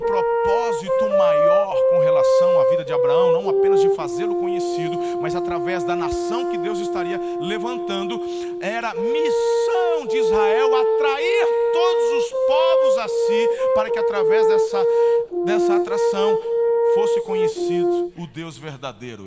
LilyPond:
\new Staff \with { instrumentName = "horn" } { \time 4/4 \tempo 4 = 106 ais'4. c''8 d''4 c''4~ | c''4 b'4 g'4 f'4~ | f'1~ | f'2.~ f'8. ais'16~ |
ais'4.~ ais'16 a'2 ais'16~ | ais'4.~ ais'16 c''4~ c''16 ais'4 | c''8 ais'8 a'4 ais'4 f'4 | ais'8 a'8 ais'4. a'8 f'4 | }